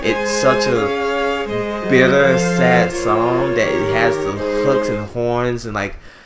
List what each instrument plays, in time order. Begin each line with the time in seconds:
0.00 cello G#3, viola G#4, violin C5 G#5
0.74 cello C#4, violin C#5 F5
1.45 cello G#3, violin C5 D#5
1.84 cello F#3
2.17 cello F3, viola A4, violin F5
2.89 cello A#3, viola F4, violin C#5
3.61 cello D#3, viola G4, violin A#4
4.34 cello G#3, viola D#4, violin G#4 C5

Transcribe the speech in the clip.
It's such a bitter sad song that it has the hooks and horns and like